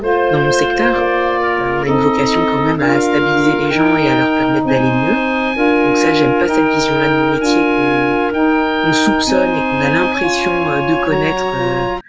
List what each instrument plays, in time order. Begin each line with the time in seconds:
0.00 tuba A3, saxophone F4, oboe C5, clarinet C5
0.92 tuba A#3, oboe D5
1.40 clarinet A#4
1.84 tuba C4, saxophone D#4, clarinet A4, oboe D#5
2.77 tuba D4, saxophone F4, clarinet A#4, oboe F5
3.68 tuba D#4, saxophone D#4, oboe G5
4.64 tuba C4, clarinet C5, oboe G#5
5.54 tuba D4, saxophone F4, clarinet A#4
6.45 saxophone D#4, tuba D#4, oboe G5
7.39 tuba D4, saxophone F4, oboe G#5
8.31 tuba D#4, saxophone D#4, oboe G5
9.26 tuba C4, clarinet C5, oboe G#5
10.14 tuba C#4, saxophone F4, clarinet C#5
11.07 tuba F#3, saxophone F#4, oboe A#5
11.53 saxophone F4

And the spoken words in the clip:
dans mon secteur. Euh, on a une vocation quand même à stabiliser les gens et à leur permettre d'aller mieux. Donc ça, j'aime pas cette vision-là de mon métier qu'on qu'on soupçonne et qu'on a l'impression euh, de connaître euh,